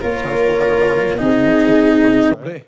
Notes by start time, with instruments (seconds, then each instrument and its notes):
0.00 tuba A#3, cello F4, viola A#4, flute C#5
1.16 tuba C4, cello D#4, viola G#4, flute D#5